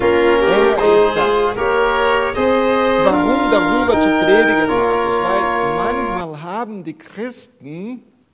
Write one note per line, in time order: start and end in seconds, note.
0.00 0.78 A#3
0.00 0.77 C#4
0.00 0.38 F4
0.00 0.77 A#4
0.39 0.77 G4
0.77 1.56 G#3
0.77 1.16 D#4
0.77 1.55 G#4
0.77 1.55 C5
1.16 1.55 F4
1.55 2.35 A#3
1.55 2.34 G4
1.55 2.33 A#4
1.55 2.35 C#5
2.34 3.08 C4
2.34 3.11 G#4
2.34 3.12 C5
2.34 3.12 D#5
3.08 3.86 D4
3.08 3.89 F4
3.08 6.21 A#4
3.08 3.90 F5
3.90 4.68 D#4
3.90 4.69 D#4
3.90 4.68 G5
4.68 6.21 A#3
4.68 6.21 F4
4.68 6.21 C#5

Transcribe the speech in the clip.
Er ist da. Warum darüber zu predigen, Markus? Weil manchmal haben die Christen,